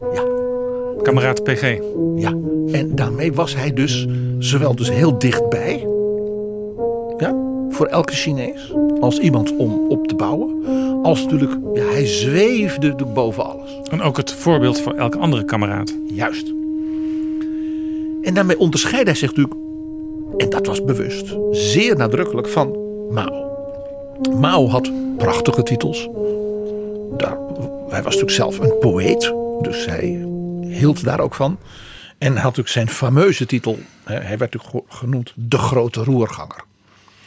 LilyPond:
\new Staff \with { instrumentName = "tuba" } { \time 4/4 \tempo 4 = 62 b4 gis4 e8 dis8 cis4 | b,4 b8 ais8 gis4 ais8 c'8 | cis'4 d'4 dis'4 c'4 | gis4 cis'2 d'4 |
dis'1~ | dis'4 g4 gis2 | cis'4 c'4 ais4 gis4 | cis'4 g8 a8 ais4 f4 | }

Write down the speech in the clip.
Ja. Kameraad PG. Ja, en daarmee was hij dus zowel dus heel dichtbij, ja, voor elke Chinees, als iemand om op te bouwen, als natuurlijk, ja, hij zweefde boven alles. En ook het voorbeeld voor elke andere kameraad. Juist. En daarmee onderscheidde hij zich natuurlijk, en dat was bewust, zeer nadrukkelijk van Mao. Mao had prachtige titels. Daar, hij was natuurlijk zelf een poëet, dus hij hield daar ook van. En had natuurlijk zijn fameuze titel, hij werd natuurlijk ge- genoemd de grote roerganger.